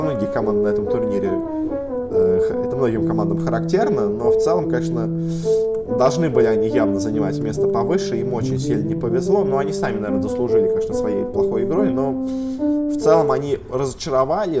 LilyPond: \new Staff \with { instrumentName = "tuba" } { \time 4/4 \tempo 4 = 143 cis'4 gis4 b4 e'8 dis'8 | cis'8 b8 a4 b4 e4~ | e4 gis4 a4 e4~ | e4 a4 b4 a4 |
d'4 d4 g2 | c8 d8 e8 f8 g2 | c'8 b8 a4 b4 g4 | c'2 d'4 a4 | }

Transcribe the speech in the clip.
многие команды на этом турнире Э, это многим командам характерно, но в целом, конечно, должны были они явно занимать место повыше, им очень сильно не повезло, но они сами, наверное, заслужили, конечно, своей плохой игрой, но в целом они разочаровали,